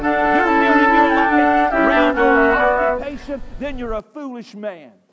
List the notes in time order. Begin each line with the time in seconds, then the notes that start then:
0.00 D4 A4 F#5
0.42 C#4 E4 A5
0.65 D4
0.86 E4
1.09 G5
1.27 D4 F#5
1.70 C#4 E4 G4 E5
1.93 B3 D4
2.11 A#3 C#4 F#4 F#5
2.35 E5
2.54 B3 D5
2.76 E5